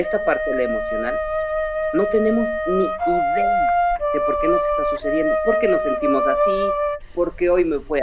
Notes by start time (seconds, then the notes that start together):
0.00 D#5
2.99 F5
3.99 D5
5.00 D#5
6.00 D5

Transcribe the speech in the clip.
esta parte de la emocional no tenemos ni idea de por qué nos está sucediendo, por qué nos sentimos así, por qué hoy me fue